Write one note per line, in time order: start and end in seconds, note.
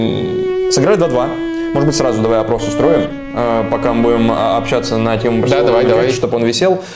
0.00 1.01 F#4
1.01 2.56 E4
2.59 3.08 D4
3.08 5.15 C#4
5.17 6.21 F#4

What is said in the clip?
сыграли 2-2. Может быть, сразу давай опрос устроим, э, пока мы будем а, общаться на тему Барселоны, да, давай, давай. чтобы он висел.